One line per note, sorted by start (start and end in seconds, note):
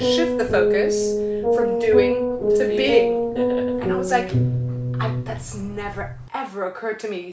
0.00 0.48 B3
0.48 1.43 G#3
1.43 1.91 A#3
1.92 2.40 B3
2.41 2.87 G#3
2.87 3.35 A#3
3.35 3.83 B3
3.83 4.31 F#3
4.32 5.28 B2